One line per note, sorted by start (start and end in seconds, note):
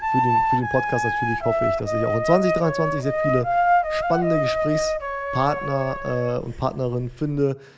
0.00 0.60 A5
0.61 1.40 G#5
1.40 1.80 E5
1.83 2.61 D#5
2.61 3.01 C#5
3.02 3.42 D#5
3.43 3.83 F5
3.83 4.01 D#5
4.01 4.11 F5
4.11 4.21 F#5
4.21 4.99 D#5
4.99 6.39 C#5